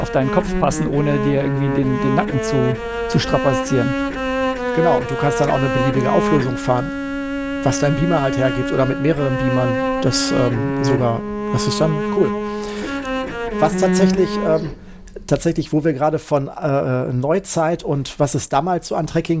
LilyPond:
\new Staff \with { instrumentName = "cello" } { \time 4/4 \tempo 4 = 131 ais8 gis8 fis8 dis8 gis4 cis4 | gis4 a4 ais4 c'4 | cis'4 c'4 b4 ais4 | c'4 gis4 cis'2~ |
cis'1 | c'2 cis'4 cis4 | gis1 | cis'8 c'8 ais8 gis8 fis4 gis4 | }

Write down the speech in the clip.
auf deinen Kopf passen, ohne dir irgendwie den, den Nacken zu, zu strapazieren. Genau, und du kannst dann auch eine beliebige Auflösung fahren, was dein Beamer halt hergibt oder mit mehreren Beamern. Das ähm, sogar, das ist dann cool. Was tatsächlich ähm, tatsächlich, wo wir gerade von äh, äh, Neuzeit und was es damals so an Tracking